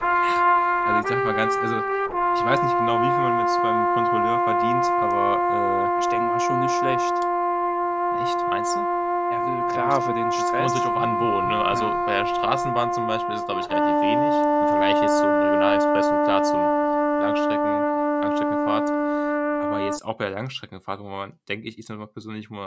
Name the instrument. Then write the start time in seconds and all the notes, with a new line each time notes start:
trombone
0.00 F4
1.04 G4
2.11 F4
13.69 D4